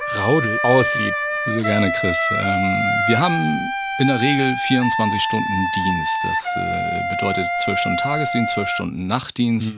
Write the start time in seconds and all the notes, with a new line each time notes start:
0.00 D5
1.63 E5
2.42 F5
3.23 G5
4.81 A5
6.44 F5